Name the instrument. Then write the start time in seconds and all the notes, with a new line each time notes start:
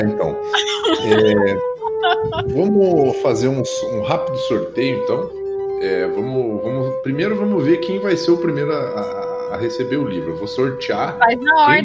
horn
0.02 G#4
0.89 A4
1.18 B4
1.78 A4
2.33 G4
3.55 C5
4.72 B4
5.29 G4
6.48 C5
7.09 B4